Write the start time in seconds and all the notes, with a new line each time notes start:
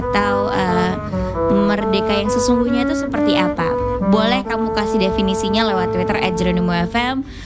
0.00 B3
0.65 A3
0.88 G#3
1.11 F#3
1.32 E3
1.78 A3
2.23 B3
2.64 C#4
3.14 D4
3.56 B3
3.99 G3
4.43 A3